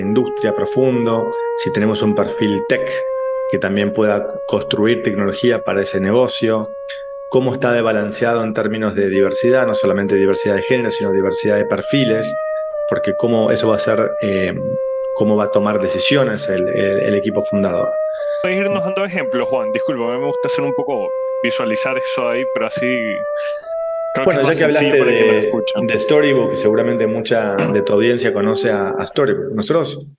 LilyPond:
\new Staff \with { instrumentName = "horn" } { \time 4/4 \tempo 4 = 66 gis'4 ais'4 gis'8 ais'8 c''4 | cis''1~ | cis''2 c''4 ais'4~ | ais'4 dis''4 d''2 |
c''2 d''4 dis''4 | d''4 c''4 b'4 c''4~ | c''4 d''4 e''4 a'8 b'8 | c''2 b'4 g'4 | }